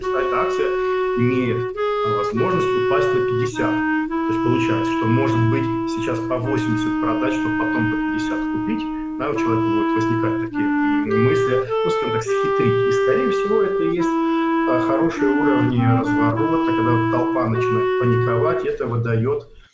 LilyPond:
\new Staff \with { instrumentName = "clarinet" } { \time 4/4 \tempo 4 = 103 fis'2. gis'4 | fis'2 dis'4 e'4~ | e'2. dis'4~ | dis'1 |
e'2 d'4 g'4 | a'4 g'2. | e'2 d'4 c'8 d'8 | e'2 fis'2 | }